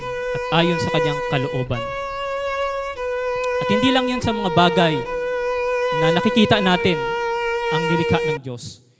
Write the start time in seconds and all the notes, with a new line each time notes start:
0.00 B4
1.73 C#5
2.95 B4
4.23 A#4
5.05 B4
6.70 A#4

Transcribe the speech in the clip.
at ayon sa Kanyang kalooban. At hindi lang yan sa mga bagay na nakikita natin ang nilikha ng Diyos.